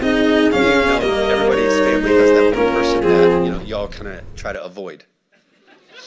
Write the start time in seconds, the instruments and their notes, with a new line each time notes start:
0.00 tuba C4, cello D#4, horn G#4, violin D#5
0.51 cello C#4, tuba C#4, violin F5
0.99 tuba G3, cello A#3, horn A#4, violin D#5
1.51 cello D#4, violin C#5
2.03 tuba G#3, horn G#4, violin C5
2.52 tuba A#3, cello C#4, horn F4, violin A#4
3.01 tuba F3, cello C4, violin G#4